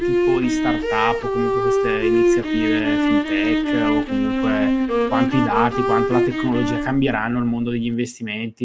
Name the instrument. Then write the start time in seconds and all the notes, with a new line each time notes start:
viola
0.00 F4
0.43 D#4
0.82 A#4
1.21 G4
2.01 F4
2.43 D#4
2.83 D4
3.24 D#4
3.64 D4
4.07 C4
4.88 A#3
5.09 C4
5.30 D4
5.50 A#3
5.71 G4
6.10 F4
6.30 D#4
6.53 D4